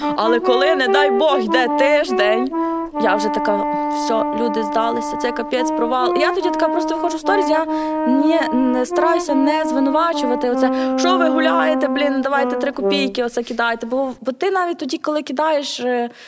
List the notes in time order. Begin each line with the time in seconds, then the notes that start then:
0.00 D4
0.21 E4
0.40 F#4
0.83 G4
1.27 F#4
1.45 E4
1.63 D4
2.05 F#4
2.47 E4
2.90 D4
5.54 D#4
5.97 F4
6.37 D#4
7.20 D4
7.63 D#4
8.86 F4
9.24 D#4
10.08 D4
10.48 C4
12.32 B3
12.75 G3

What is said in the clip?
Але коли, не дай Бог, йде тиждень, я вже така, все, люди здалися, це капець провал. я тоді така просто виходжу в сторіз, я не, не стараюся не звинувачувати оце, що ви гуляєте, блін, давайте три копійки, оце кидайте. Бо бо ти навіть тоді, коли кидаєш е,